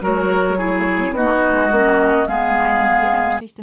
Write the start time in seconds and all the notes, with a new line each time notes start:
0.00 F#3 F#4 A#4 C#5
0.57 E4 G#4
1.10 B3 D#4 F#4 D#5
1.71 A#3 C#4
2.26 G#3 B3 G#4 F5